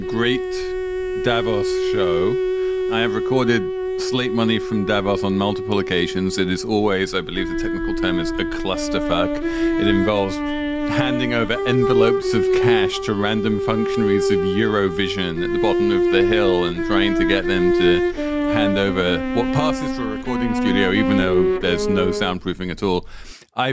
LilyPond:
\new Staff \with { instrumentName = "viola" } { \time 4/4 \tempo 4 = 86 fis'1~ | fis'1~ | fis'2~ fis'8 e'4.~ | e'8 d'4 e'4 d'4.~ |
d'8 g'4 fis'4 g'4.~ | g'2 f'2 | e'4 f'4 d'4 c'4~ | c'4 b4 c'8 fis8 gis4 | }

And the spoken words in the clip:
great Davos show. I have recorded Slate Money from Davos on multiple occasions. It is always, I believe the technical term is a clusterfuck. It involves handing over envelopes of cash to random functionaries of Eurovision at the bottom of the hill and trying to get them to hand over what passes for a recording studio, even though there's no soundproofing at all. I